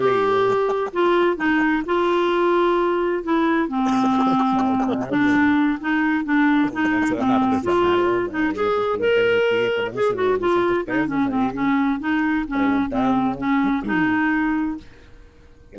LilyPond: \new Staff \with { instrumentName = "clarinet" } { \time 4/4 \tempo 4 = 130 g'2 f'4 dis'4 | f'2. e'4 | c'2. d'4~ | d'8 dis'4 d'4 dis'4 c'8~ |
c'8 f'4. dis'8 gis'4 ais'8~ | ais'4. gis'8 fis'8 f'4 dis'8 | cis'8 c'8 cis'4 dis'4 cis'4 | c'4 cis'4 dis'2 | }